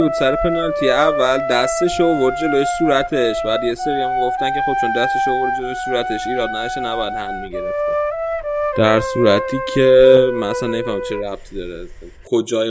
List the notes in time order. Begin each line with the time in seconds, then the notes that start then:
0.00 E5
0.62 D5
1.24 E5
1.84 F5
3.09 E5
3.76 F#5
4.36 G5
5.60 F#5
7.52 D5
8.11 E5
8.42 D5
8.72 C5
10.02 B4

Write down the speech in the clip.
بود سر پنالتی اول دستش رو ورد جلوی صورتش. بعد یه سری هم گفتن که خب چون دستش رو ورد جلوی صورتش ایراد نداشته نباید هند می‌گرفته. در صورتی که من اصلا نفهم چه ربطی داره. کجای